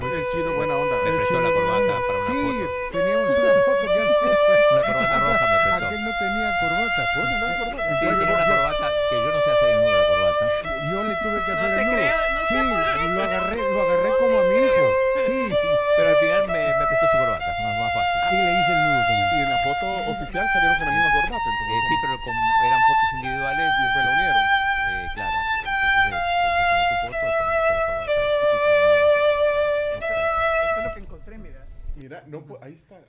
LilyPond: \new Staff \with { instrumentName = "violin" } { \time 4/4 \tempo 4 = 62 b'2. cis''4 | d''4 e''4 f''2 | e''4 d''2 e''4~ | e''2 c''2 |
d''4 e''4 f''2~ | f''4 g''8 gis''8 ais''4 a''4 | g''2 a''8 g''8 f''4 | e''4 d''2 e''4 | }